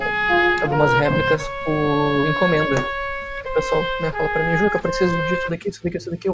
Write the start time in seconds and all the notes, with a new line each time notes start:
0.00 G#4
0.71 A#4
1.03 C5
1.38 C#5
3.44 C5
4.12 G#4
4.83 C5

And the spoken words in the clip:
algumas réplicas por encomenda. Pessoal né, fala para mim, Juca, eu preciso disso daqui, isso daqui, isso daqui, eu